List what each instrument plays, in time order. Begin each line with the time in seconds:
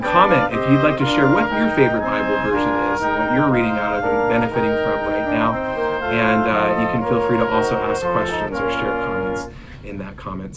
0.00 bassoon B3, trombone D4, oboe D5, clarinet G5
0.27 clarinet F5
0.49 bassoon C4, trombone G4, oboe C5, clarinet D#5
0.97 bassoon D4, trombone F4, oboe A#4, clarinet F5
1.50 bassoon D#4, trombone D#4, clarinet G5
1.99 bassoon C4, oboe C5, clarinet G#5
2.49 bassoon D4, trombone F4, oboe A#4
2.99 bassoon D#4, trombone D#4, clarinet G5
3.50 bassoon G#3, oboe C5, clarinet F5
4.00 bassoon A#3, trombone D4, oboe A#4
4.48 bassoon D#3, trombone D#4, clarinet G5
4.99 bassoon D#4
5.24 bassoon D4
5.51 bassoon C4, oboe C5
5.74 bassoon A#3
6.00 bassoon A3, trombone F4, clarinet F5
6.49 bassoon F3, oboe A4, clarinet D#5
6.99 bassoon A#3, oboe A#4, clarinet C#5
7.48 bassoon D#3, trombone F#4, clarinet C5
8.01 bassoon F3, trombone F4, oboe A4
8.30 trombone D#4
8.49 bassoon A#2, trombone C#4, oboe F4, clarinet A#4